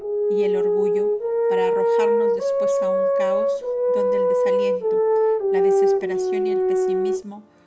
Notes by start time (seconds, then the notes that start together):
0.00 G#4
1.20 A#4
2.38 C#5
3.61 B4
4.81 A4
5.40 G4
6.00 F#4